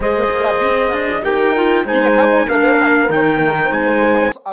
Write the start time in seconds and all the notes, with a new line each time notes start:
0.00 G#3 G#4 C5 D#5
0.30 A#3
0.64 C4
0.91 D4
1.23 D#4 G4 A#4 G5
1.55 F4
1.84 G#3 D#4 C5 G#5
2.46 A#3 D4 A#4 F5
3.08 D#3 D#4 G5
3.70 G#3 C5 G#5